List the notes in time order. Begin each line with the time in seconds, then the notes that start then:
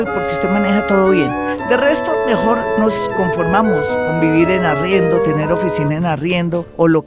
0.00 C#4 C#5 F5
0.06 G#4
1.04 D4 F#4 A4 F#5
1.28 B4 G#5
1.58 C#4 E4 C#5 A5
1.84 B3
2.08 A3
2.34 B3
2.61 A3
2.86 G#3 B5
3.00 B4
3.10 F#3 A4 A5
3.26 A3
3.36 G#3 B4 G#5
3.63 A3 F#5
3.87 B3 D#4
4.17 A4
4.39 C#4 G#4 E5
4.67 C#4
4.88 G3 A#3 A#4 D#5
5.15 C#5
5.40 G#3 D#4 G#4 B4